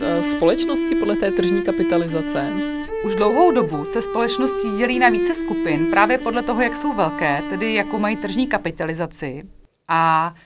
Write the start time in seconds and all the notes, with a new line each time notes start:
0.00 D4
0.41 E4
1.25 F4
1.65 E4
2.09 D4
2.88 A4
3.72 G4
4.92 F4
5.35 E4
6.19 D4